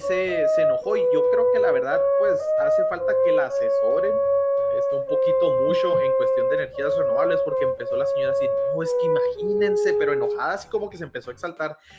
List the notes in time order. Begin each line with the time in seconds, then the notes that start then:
0.00 C#5
0.28 D#5
0.82 B4
1.87 C#5
2.39 D#5
2.97 C5
3.47 C#5
5.06 C5
6.73 C#5
7.49 C5
7.78 C#5
8.82 B4
9.35 G#4